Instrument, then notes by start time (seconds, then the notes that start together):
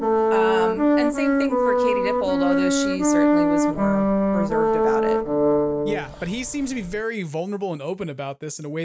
bassoon
0.00 A3
0.75 D4
1.12 C#4
1.48 B3
2.25 C#4
2.98 D4
3.77 G3
4.48 A3
5.24 D3